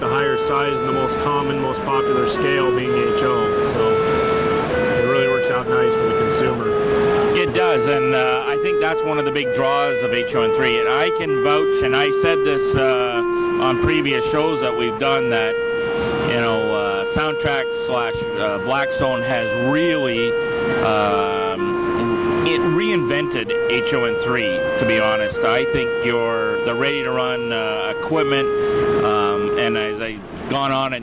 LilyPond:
\new Staff \with { instrumentName = "clarinet" } { \time 4/4 \tempo 4 = 64 a'2 gis'8 fis'8 gis'4 | a'4 b'4 a'4 gis'4 | a'4 gis'8 a'8 b'4 a'4 | g'2 f'4 a'4 |
ais'1 | c''4. ais'4 a'8 f'4~ | f'4 ais'4 c''4 ais'4~ | ais'2 gis'2 | }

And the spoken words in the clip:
the higher size and the most common, most popular scale being HO. So it really works out nice for the consumer. It does, and uh, I think that's one of the big draws of HON3. And I can vouch, and I said this uh, on previous shows that we've done that you know, uh, Soundtrack slash uh, Blackstone has really um, it reinvented HON3. To be honest, I think your the ready to run uh, equipment, um, and as I gone on at